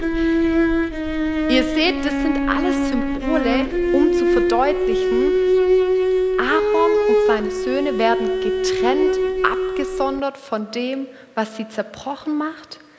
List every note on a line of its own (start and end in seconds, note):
0.00 0.91 E4
0.91 1.83 D#4
1.84 3.20 C#4
3.20 3.66 C4
3.71 4.62 F4
4.62 6.47 F#4
6.47 7.39 G#4
7.39 10.16 F#4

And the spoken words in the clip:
Ihr seht, das sind alles Symbole, um zu verdeutlichen, Aaron und seine Söhne werden getrennt abgesondert von dem, was sie zerbrochen macht.